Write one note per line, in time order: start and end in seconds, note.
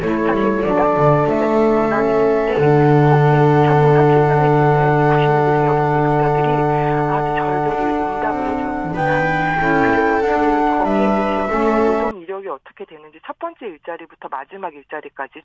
0.00 0.31 A3
0.00 0.63 E4
0.00 8.93 A4
0.00 0.62 C#5
0.31 0.63 G3
0.62 0.96 F#3
0.62 1.90 D4
0.62 1.26 D5
0.96 1.26 D3
1.26 2.54 A3
1.26 2.56 E5
1.90 2.54 C#4
2.56 7.67 D3
2.56 9.57 D4
2.56 8.95 F#5
7.67 8.29 D4
8.29 8.93 C4
8.93 9.57 B3
8.93 9.57 B4
8.93 10.21 G5
9.57 10.21 C#4
9.57 10.21 E4
9.57 10.85 A4
10.21 10.82 D4
10.21 11.48 D4
10.21 10.85 F#5
10.82 11.46 G3
10.82 11.48 B4
10.82 12.11 E5
11.48 12.11 A3
11.48 12.11 C#4
11.48 12.11 A4